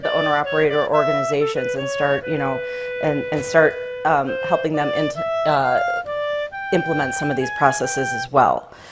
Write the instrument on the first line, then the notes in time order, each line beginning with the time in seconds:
clarinet
0.02 D5
0.45 C#5
0.68 D5
0.92 E5
1.39 A4
1.54 B4
1.77 C#5
2.21 B4
4.23 C5
4.72 D5
5.14 E5
5.61 F5
6.04 D5
6.50 G5
7.39 G#5
7.82 G5